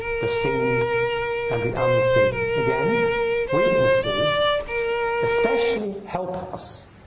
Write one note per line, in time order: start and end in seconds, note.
0.00 1.73 A#4
1.76 2.31 C5
2.31 3.46 A#4
3.47 4.03 C5
4.03 4.60 D5
4.67 5.77 A#4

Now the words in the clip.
the seen and the unseen. Again, weaknesses especially help us